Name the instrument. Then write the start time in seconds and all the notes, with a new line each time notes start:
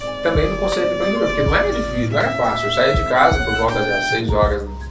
violin
0.00 D5
2.11 E5
3.14 F#5
3.69 G5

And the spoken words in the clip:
também no conceito empreendedor, porque não era difícil, não era fácil. Eu saía de casa por volta de 6 horas,